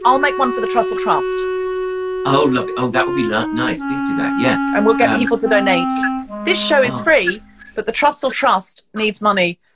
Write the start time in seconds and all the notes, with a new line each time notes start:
0.00 F#4
2.91 F4
3.33 D#4
3.76 C#4
5.41 C4
6.25 G#3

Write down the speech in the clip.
I'll make one for the Trussell Trust Oh, lovely. Oh, that would be nice. Please do that. Yeah. and we'll get Um, people to donate. This show is Oh. free, but the Trussell Trust needs money.